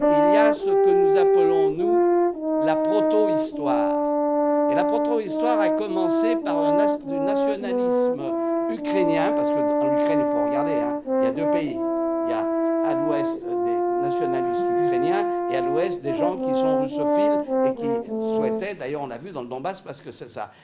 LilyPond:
\new Staff \with { instrumentName = "horn" } { \time 4/4 \tempo 4 = 103 d'4 g'2 f'4 | dis'2 d'2~ | d'4 dis'4 e'4 d'4 | cis'4 b4 e'4 d'4~ |
d'2. c'8 d'8 | e'2. f'4~ | f'2.~ f'8 e'16 d'16 | c'4 d'4 c'8 ais8 a4 | }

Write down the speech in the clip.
Il y a ce que nous appelons, nous, la proto-histoire. Et la proto-histoire a commencé par un nationalisme ukrainien, parce qu'en Ukraine, il faut regarder, hein, il y a deux pays. Il y a à l'ouest des nationalistes ukrainiens et à l'ouest des gens qui sont russophiles et qui souhaitaient, d'ailleurs on l'a vu dans le Donbass parce que c'est ça.